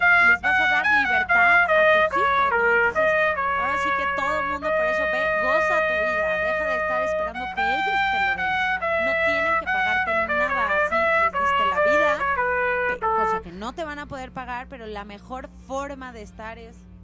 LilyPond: \new Staff \with { instrumentName = "trumpet" } { \time 4/4 \tempo 4 = 143 f''4 fis''4 gis''8 fis''8 f''4 | dis''4 cis''4 ais'4 dis''4 | cis''2. dis''4~ | dis''1~ |
dis''4. fis''8 g''2 | fis''4 e''2 fis''4 | e''8 d''8 cis''8 d''8 e''4 cis''4 | d''4 cis''8 b'4. a'4 | }